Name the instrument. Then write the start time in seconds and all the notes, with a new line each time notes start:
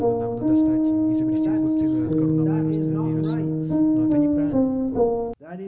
tuba
0.00 A#3
0.41 D#4
2.07 D#3
3.69 D#4
4.09 D4
4.52 C4
4.95 A#3